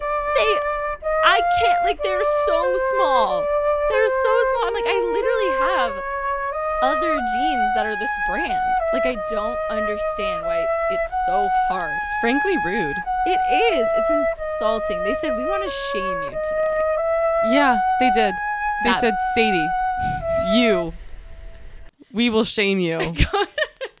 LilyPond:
\new Staff \with { instrumentName = "flute" } { \time 4/4 \tempo 4 = 92 d''4. dis''8 f''4 d''4 | c''4 d''4 c''4 ais'4 | c''4 cis''4 dis''4 fis''4 | gis''4 fis''8 e''8 dis''2 |
e''4 fis''4 gis''2 | fis''4 e''4 dis''2 | cis''4 dis''4 e''4 fis''4 | gis''4 fis''2 e''4 | }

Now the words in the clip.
They, I can't, like, they're so small. They're so small. I'm like, I literally have other jeans that are this brand. Like, I don't understand why it's so hard. It's frankly rude. It is. It's insulting. They said, we want to shame you today. Yeah, they did. They That- said, Sadie, you, we will shame you.